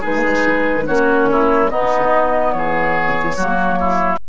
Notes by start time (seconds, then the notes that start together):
0.00 G#3 D#4 G#4 B4
0.86 A#3 C#4 F#4 C#5
1.31 E4
1.69 B3 D#4 D#5
2.52 E3 G#4 C#5
3.36 F#3 A#3 F#4
3.79 E4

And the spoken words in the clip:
fellowship or his or the partnership of his sufferings.